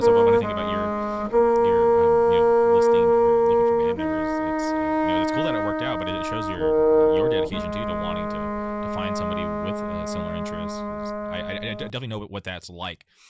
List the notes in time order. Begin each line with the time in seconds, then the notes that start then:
0.00 A#3
0.41 G#3
1.31 A#3
3.96 D#4
6.58 D#3
7.51 G#3